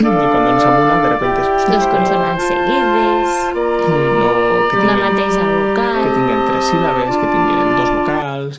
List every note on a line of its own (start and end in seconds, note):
0.00 1.18 D4
0.00 1.19 A4
0.00 1.79 D5
0.00 1.19 F5
1.20 2.37 E4
1.20 2.35 G4
1.20 2.36 G5
1.79 3.54 C5
2.35 4.70 F4
2.35 3.53 F4
2.35 3.53 A5
3.53 4.71 A#3
3.53 5.89 D5
3.53 5.92 A#5
4.70 5.91 G3
4.70 7.06 G4
5.91 7.08 C4
5.91 7.05 D#5
5.91 8.22 A5
7.05 8.22 D4
7.05 8.22 F4
7.05 8.22 D5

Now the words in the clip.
I quan dones amb una, de repente és... Dos consonants seguides, Però... O que la tinguen, mateixa vocal... que tinguen tres síl·labes, que tinguen dos vocals...